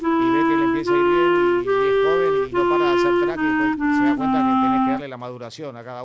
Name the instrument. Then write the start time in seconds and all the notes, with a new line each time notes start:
clarinet
0.00 E4
0.83 F4
1.64 G4
2.52 F4
3.33 D#4
3.77 D4
4.16 C4